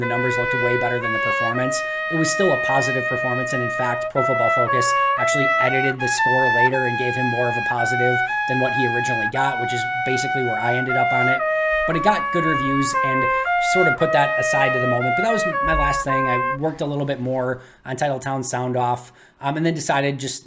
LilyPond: \new Staff \with { instrumentName = "trumpet" } { \time 4/4 \tempo 4 = 116 b'2 cis''4 dis''4~ | dis''1 | e''4 cis''4 e''4 fis''8 gis''8 | a''4 gis''2 fis''4 |
gis''2 fis''2~ | fis''4 f''4 dis''4 cis''4~ | cis''4 c''4 f''4 dis''4~ | dis''4 f''8 dis''8 cis''4 c''4 | }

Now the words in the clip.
The numbers looked way better than the performance. It was still a positive performance, and in fact, Pro Football Focus actually edited the score later and gave him more of a positive than what he originally got, which is basically where I ended up on it. but it got good reviews and sort of put that aside to the moment. But that was my last thing. I worked a little bit more on Titletown Sound Off, um, and then decided just